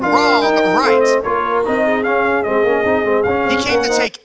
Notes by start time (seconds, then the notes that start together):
0.00 D4 F4 A#4 F5
0.41 D#4 G5
0.82 A3 C4 C5 F5
1.00 D#5
1.22 A#3 F4 A#4 C#5
1.64 C4 D#4 D#5
1.84 G#4
2.03 C#4 F5
2.43 G#3 C4 D#5
2.63 A#3 C#4
2.84 C4 D#4
3.04 G#3 C4
3.23 C#4 F5
3.44 C4
3.66 A#3 A#4 F#5
3.87 D#4 C5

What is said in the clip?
wrong right. He came to take